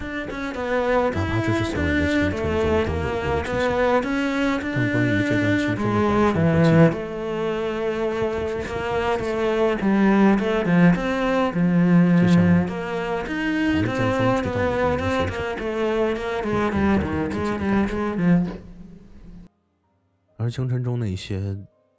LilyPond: \new Staff \with { instrumentName = "cello" } { \time 4/4 \tempo 4 = 104 d'8 cis'8 b4 e'4 d'4 | a4 ais4 b4 cis'4 | d'2 gis4 e4 | a2. ais4 |
a4 g4 a8 f8 c'4 | f2 ais4 dis'4 | c'4 b4 c'8 ais8 a4 | ais8 gis8 g8 dis8 gis8 g8 gis8 f8 | }